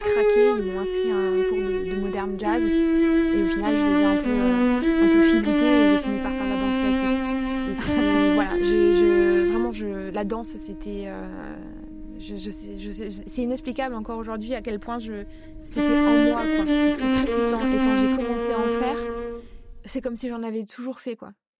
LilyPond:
\new Staff \with { instrumentName = "viola" } { \time 4/4 \tempo 4 = 99 gis'4 fis'2. | e'2 d'4 b4 | e'4 d'4 c'2~ | c'4 d'4 f'2 |
dis'1~ | dis'1~ | dis'2 d'4 dis'8 d'8 | c'8 ais8 c'4 ais2 | }